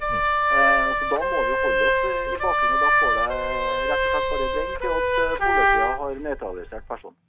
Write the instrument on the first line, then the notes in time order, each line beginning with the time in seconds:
oboe
0.00 D5
1.20 C5
2.39 D5
3.29 C5
4.80 B4
5.39 G4